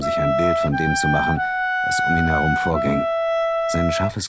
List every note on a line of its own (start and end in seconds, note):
0.00 0.69 E5
0.71 1.36 G5
1.36 2.72 F#5
2.72 4.10 E5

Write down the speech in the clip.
sich ein Bild von dem zu machen, was um ihn herum vorging. Sein scharfes